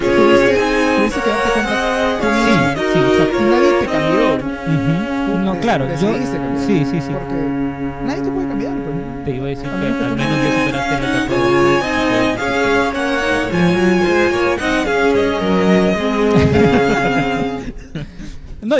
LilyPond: <<
  \new Staff \with { instrumentName = "violin" } { \time 4/4 \tempo 4 = 109 cis''4 gis''4 fis''2 | f''4 dis''4 cis''4 dis''4 | f''1~ | f''1~ |
f''2~ f''8 gis''4 f''8 | fis''8 gis''2 f''4 fis''8~ | fis''8 gis''2 fis''8 f''8 dis''8~ | dis''2 f''2 | }
  \new Staff \with { instrumentName = "violin" } { \time 4/4 gis'2 cis''4 dis''4 | cis''4 ais'2 gis'4~ | gis'1~ | gis'1~ |
gis'1~ | gis'8 cis''4 dis''4 cis''4.~ | cis''4. c''8 cis''8 dis''8 gis'4 | ais'4 gis'2. | }
  \new Staff \with { instrumentName = "viola" } { \time 4/4 f'4 dis'4 ais'4 gis'4~ | gis'4 fis'4 f'4 dis'4 | cis'1~ | cis'1~ |
cis'2~ cis'8 dis'4 cis'8 | dis'8 f'4 dis'4 gis'4 cis'8 | dis'8 f'2 dis'8 cis'4~ | cis'4 c'4 cis'4 c'4 | }
  \new Staff \with { instrumentName = "cello" } { \time 4/4 cis'4 c'4 ais4 c'4 | cis'4 dis'4 ais4 c'4 | cis'2 cis2~ | cis1~ |
cis4. cis'4 c'4 cis'8~ | cis'8 cis4 c'4 cis'4 ais8~ | ais8 f8 fis8 gis8 ais8 c'8 cis'4 | fis4 gis4 cis2 | }
>>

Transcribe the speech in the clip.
que tuviste, tuviste que darte cuenta tú sí, mismo. sí, exacto. Nadie te cambió. Tú no, claro, yo... decidiste cambiar. Sí, ¿no? sí, sí. Porque nadie te puede cambiar, pues. ¿no? Te iba a decir A que, menos que al no menos lo ya superaste la etapa donde no puedes decir que no. Yo todavía no la supero. Hace poco me engancharon una tarjeta O. No,